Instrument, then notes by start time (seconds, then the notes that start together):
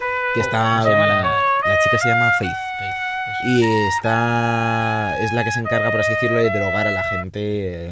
trumpet
0.00 B4
0.62 C#5
0.84 D#5
1.23 C#5
1.62 D#5
2.00 F5
2.43 F#5
3.61 A#5
4.03 G#5
5.64 D#5
6.43 E5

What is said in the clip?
que Oh, está... ¿cómo se llama? La- chica se llama Faith. Faith, eso. Y está es la que se encarga, por así decirlo, de drogar a la gente.